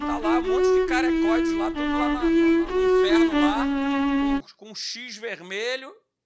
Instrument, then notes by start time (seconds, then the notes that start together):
viola
0.00 D4
0.22 E4
0.44 F#4
0.87 E4
1.74 D4
2.21 E4
2.69 F#4
3.09 E4
3.31 D4
3.53 C#4